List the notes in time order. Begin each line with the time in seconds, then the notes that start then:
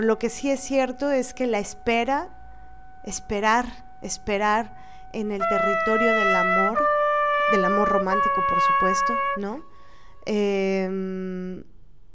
0.00 F#5
5.39 E5
6.74 D5
8.09 C#5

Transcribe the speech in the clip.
lo que sí es cierto es que la espera, esperar, esperar en el territorio del amor, del amor romántico, por supuesto, ¿no? Em,